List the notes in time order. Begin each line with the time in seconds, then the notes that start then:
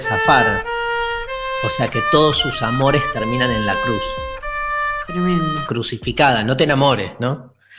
0.03 A4
0.64 A#4
1.27 C5
1.93 D5
2.18 D#5
2.37 F5
2.52 D#5
2.86 D5
3.14 C5
4.41 D5
5.07 D#5